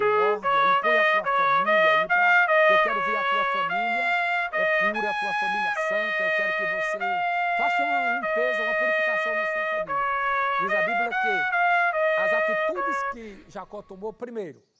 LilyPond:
\new Staff \with { instrumentName = "trumpet" } { \time 4/4 \tempo 4 = 146 gis'4 cis''4 dis''4 cis''4 | dis''4 f''4 dis''4 cis''4~ | cis''4 f''2 dis''4 | gis''2 dis''2~ |
dis''4 f''2. | dis''1 | cis''2 dis''8 f''8 fis''4 | f''4 dis''2 cis''4 | }